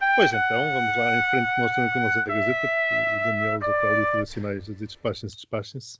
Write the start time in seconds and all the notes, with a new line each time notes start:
0.00 G5
0.32 F#5
2.28 E5
3.61 D5